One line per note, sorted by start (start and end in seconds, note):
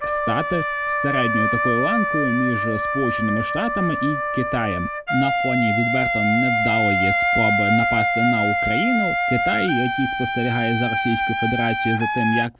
0.00 5.06 D5
5.06 9.67 F5
9.67 11.98 G5
11.99 12.45 G#5